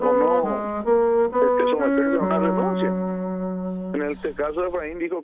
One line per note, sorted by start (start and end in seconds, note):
0.00 0.42 B3
0.42 0.84 G#3
0.84 1.29 A#3
1.31 1.76 B3
1.77 2.20 C#4
2.20 3.99 F#3